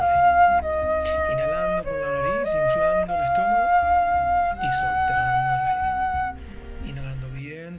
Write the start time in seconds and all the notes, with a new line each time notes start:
0.00 F5
0.61 D#5
1.84 C#5
2.44 D#5
3.07 F5
4.55 F#5